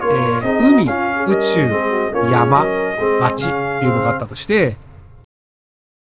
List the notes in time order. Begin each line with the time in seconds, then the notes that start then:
0.00 A#3 F4 A#4 C#5
0.40 C4 D#4 G#4 D#5
0.66 F#4
0.86 C#4 F4 F5
1.15 G#4
1.26 G3 A#4 D#5
1.67 G#3 C4 G#4
1.90 F#4
2.11 A#3 C#4 F4 C#5
2.32 G#3
2.52 F#3 A#4 D#5
2.98 G#3 C4 G#4
3.37 C#3 C#4 F5
3.82 C4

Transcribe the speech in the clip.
えー、海、宇宙、山、街っていうのがあったとして、